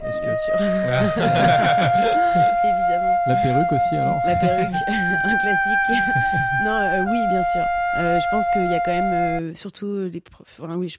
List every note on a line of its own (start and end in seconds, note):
0.00 1.18 D#5
1.18 4.71 F5
4.71 7.05 G5
7.05 9.39 F5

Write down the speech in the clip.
Est-ce que Bien sûr. Évidemment. la perruque aussi, alors? La perruque, un classique. non, euh, oui, bien sûr. Euh, je pense qu'il y a quand même, euh, surtout les, pro- enfin, oui, je